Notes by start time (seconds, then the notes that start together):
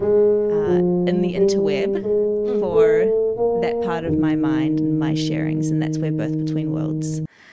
0.00 G#3
0.66 F3
1.35 G3
2.02 G#3
2.71 A3
3.36 A#3
4.07 D#3